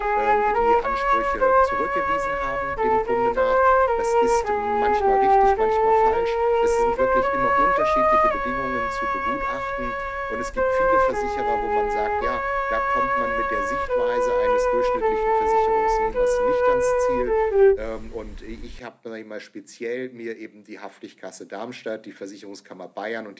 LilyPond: \new Staff \with { instrumentName = "flute" } { \time 4/4 \tempo 4 = 108 gis'4 ais'8 cis''4 c''8 cis''4~ | cis''4 a'8 ais'8 c''4 ais'4 | gis'4 g'4 a'4 ais'4~ | ais'8 c''8 cis''4 dis''4 cis''4~ |
cis''2. c''4 | gis'2 cis''2~ | cis''4 b'2 a'4~ | a'4 b'2 a'8 g'8 | }